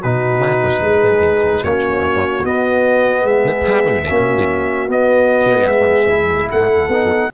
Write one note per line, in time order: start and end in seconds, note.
0.00 0.81 B2
0.00 1.65 D#4
0.00 0.80 F#4
0.00 1.63 B4
0.80 1.62 G#3
0.80 1.60 G#4
1.60 2.44 A#3
1.60 2.43 C#4
1.60 3.21 F#4
1.60 2.44 C#5
2.43 4.06 B3
2.43 3.23 B3
2.43 3.26 D#5
3.21 4.05 G#3
3.21 4.03 G#4
3.21 4.88 E5
4.06 4.88 A#3
4.06 4.88 C#4
4.06 5.66 F#4
4.88 5.65 B3
4.88 6.08 B3
4.88 5.66 D#5
5.65 6.46 G#3
5.65 6.47 G#4
5.65 6.47 E5
6.08 6.90 E4
6.51 6.88 A3
6.51 7.30 A4
6.51 7.30 F#5
6.88 7.29 B3
6.88 7.30 D#4